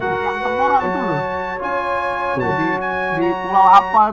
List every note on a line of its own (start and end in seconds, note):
0.00 1.58 F#4
0.00 0.81 F#4
0.00 0.39 A#4
0.00 0.79 F#5
0.40 0.79 B4
0.79 1.61 F#3
0.79 3.98 C#5
0.79 1.59 A5
1.59 2.41 C#4
1.59 2.39 F4
1.59 2.39 G#5
2.39 3.98 F#3
2.39 3.98 F#4
2.39 2.79 A5
2.81 3.21 G#5
3.21 3.98 A#5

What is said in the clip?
yang tengkorak itu loh. Bro. Di di pulau apa